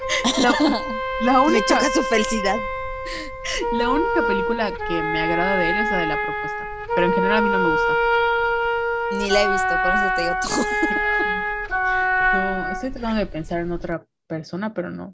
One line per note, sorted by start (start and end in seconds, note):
0.00 3.60 C5
3.60 4.78 A#4
4.78 6.88 G#4
6.88 9.28 A#4
9.28 10.48 F#4
10.48 11.68 G#4
11.69 12.89 F#4